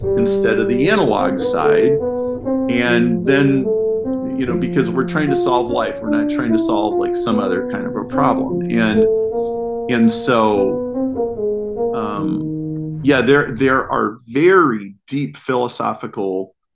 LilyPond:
\new Staff \with { instrumentName = "tuba" } { \time 4/4 \tempo 4 = 148 g2. c'8 b8 | a4 b4 c'4 f4 | g4 a4 c'4 f4~ | f4 f'4 cis'4 d'4 |
e'4 f'4 b2 | c'4 f4 a4 ais4~ | ais2 b4 c'8 ais8 | gis4 ais4 dis2 | }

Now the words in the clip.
instead of the analog side. And then you know because we're trying to solve life we're not trying to solve like some other kind of a problem and and so um yeah there there are very deep philosophical